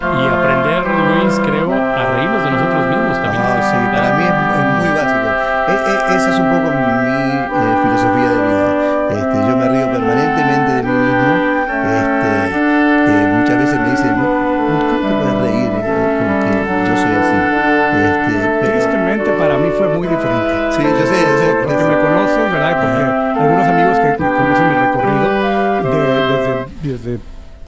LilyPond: <<
  \new Staff \with { instrumentName = "flute" } { \time 4/4 \tempo 4 = 72 c''2 e''2 | d''2 e''2~ | e''8. f''16 g''4 d''4 e''4 | fis''4 g''2 fis''4~ |
fis''2 e''2 | fis''2 e''4 d''4 | e''4 c''4 d''4 e''4 | f''4 g''4. f''8 e''4 | }
  \new Staff \with { instrumentName = "oboe" } { \time 4/4 f'4 g'8 f'8 g'2~ | g'1~ | g'1 | a'4 g'4 a'2~ |
a'4 b'2 a'4~ | a'1 | b'4 a'4 g'2 | a'4 g'4 b'4 c''4 | }
  \new Staff \with { instrumentName = "clarinet" } { \time 4/4 a4 g4 c'2 | b2 c'2~ | c'4 d'2 c'4~ | c'4 d'4 a4 d'4~ |
d'2. cis'4 | d'2~ d'8 cis'8 fis'4 | e'2 d'4 c'4~ | c'4 d'4 g'2 | }
  \new Staff \with { instrumentName = "bassoon" } { \time 4/4 f4 e4 c4 f4 | g2 c'2~ | c'4 b2 c'4 | a4 b4 cis'4 d'4~ |
d'8 cis'8 b8 a8 g4 a8 g8 | fis8 e8 d4 a4 d4 | gis4 a4 b4 c'4 | a4 b4 g4 c'4 | }
>>